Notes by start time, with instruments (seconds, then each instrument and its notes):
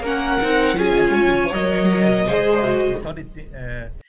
0.00 cello A#3, viola C#4, violin A#4 F#5
0.42 cello C4, viola D#4
0.75 cello C#4, viola F4, violin G#4 G#5
1.12 violin C#5
1.52 cello F#3, viola A#4, violin D#5
2.26 cello G#3, viola G#4, violin C5
2.62 viola F#4